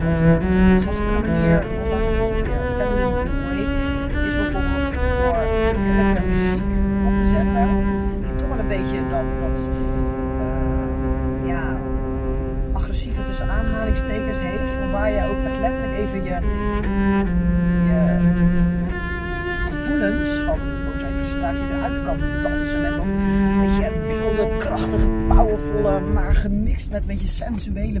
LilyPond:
\new Staff \with { instrumentName = "cello" } { \time 4/4 \tempo 4 = 73 e8 fis8 gis8 e8 a4 b4 | cis'4 d'8 cis'8 b8 a8 g8 fis8 | g2 c2~ | c1 |
c'1 | gis8 g8 f2 f'4 | d'4 cis'2 d'4 | g4 a4 a,4 d4 | }